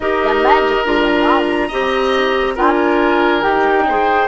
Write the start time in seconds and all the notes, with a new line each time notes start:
0.00 D#4 G4 A#4 D#5
0.85 D4 F4 A#5
1.68 C4 G4 D#5
2.55 D4 F4 A#4 G#5
3.41 D#4 G4 G5
3.87 G#4 C5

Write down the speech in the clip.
E a média plurianual das últimas cinco safras, mais de 30%.